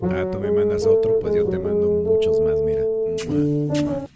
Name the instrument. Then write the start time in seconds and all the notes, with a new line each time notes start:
tuba
0.01 F#3
0.42 G#3
0.81 A3
1.24 G#3
1.45 F#3
1.63 G#3
2.04 A3
3.29 D3
3.69 D4
3.86 C#4